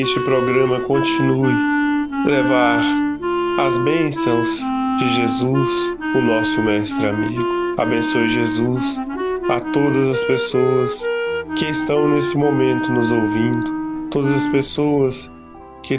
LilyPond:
\new Staff \with { instrumentName = "clarinet" } { \time 4/4 \tempo 4 = 131 fis'2 e'4 d'4~ | d'8 cis'8 d'2 f'4~ | f'4 e'4 c'2 | f'4 dis'2 cis'8 dis'8 |
f'4 dis'2 cis'8 c'16 cis'16 | fis'8 f'8 dis'4 ais'4 gis'4 | ais'4 dis'4 f'4 dis'4~ | dis'2. d'4 | }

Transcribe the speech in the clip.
este programa continue levar as bênçãos de Jesus, o nosso mestre amigo. Abençoe Jesus a todas as pessoas que estão nesse momento nos ouvindo todas as pessoas que